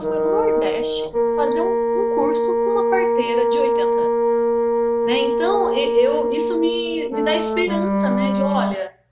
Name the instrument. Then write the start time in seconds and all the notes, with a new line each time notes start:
bassoon
0.00 D#3
1.12 A#3
7.11 A3
7.66 G3